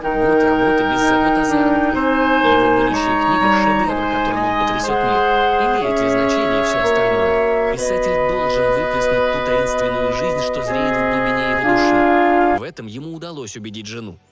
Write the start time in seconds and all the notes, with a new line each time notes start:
0.00 D#3 D#4 A#4 G5
1.00 D#4
1.48 D4
1.94 C4 C5 G#5
2.42 A#3
2.89 G#3 C#5 A#5
3.40 G3
3.86 G#3 C5 G#5
4.34 D#5
4.82 G#4 C5 F#5
5.80 C#4 C#5 E5
6.75 F#4
6.82 A#3
7.76 B3 B4 D#5
10.66 C4 G#4
11.62 D4 F4 F5